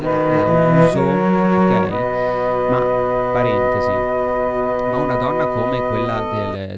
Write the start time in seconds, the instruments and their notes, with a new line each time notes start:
0.00 cello D#3, trombone F#4, saxophone B4, flute D#5
0.46 cello E3
0.91 cello F#3, saxophone A#4, flute C#5
1.89 cello B2, saxophone B4, flute D#5
6.09 saxophone A4